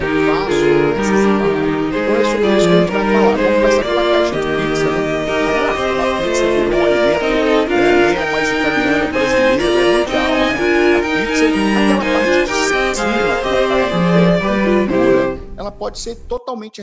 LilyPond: <<
  \new Staff \with { instrumentName = "violin" } { \time 4/4 \tempo 4 = 125 ais'1 | c''4 d''4 ais'4 c''4 | d''4 dis''2.~ | dis''2 d''4 dis''4 |
f''4 g''2 gis''4 | ais''4 g''8 gis''4. g''8 gis''8 | ais''4 gis''4 g''4 f''4 | dis''8 d''2~ d''8 c''4 | }
  \new Staff \with { instrumentName = "violin" } { \time 4/4 g'4 gis'4 g'2 | gis'2 ais'4 gis'8 g'8 | f'4 g'2 ais'4 | c''2 ais'4. a'8 |
ais'2. c''4 | d''4 dis''4 ais'2~ | ais'4 c''4 ais'8 dis''8 c''4~ | c''2 b'4 g'4 | }
  \new Staff \with { instrumentName = "viola" } { \time 4/4 dis'4 f'4 dis'8 d'8 dis'4~ | dis'4 f'4 dis'2 | ais2. g'4~ | g'4 f'2 dis'4 |
f'4 dis'2. | f'4 dis'4 f'4 dis'4~ | dis'8 d'8 dis'8 f'8 g'4 gis'4 | g'4 gis'4 g'8 f'8 e'4 | }
  \new Staff \with { instrumentName = "cello" } { \time 4/4 dis4 d4 g4 dis4 | gis4 g8 f8 g4 gis4 | ais4 dis2 dis'8 d'8 | c'4 a4 ais4 c'4 |
d'4 dis'4 d'4 c'4 | ais4 c'4 d'4 dis'4 | g4 ais8 d'8 dis'8 c'8 gis8 ais8 | c'4 f4 g4 c4 | }
>>